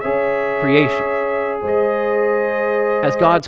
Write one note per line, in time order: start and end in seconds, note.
0.00 1.61 C#4
0.00 3.39 G#4
0.00 1.60 C#5
0.00 1.58 E5
1.61 3.40 G#3
1.61 3.39 C5
1.61 3.40 D#5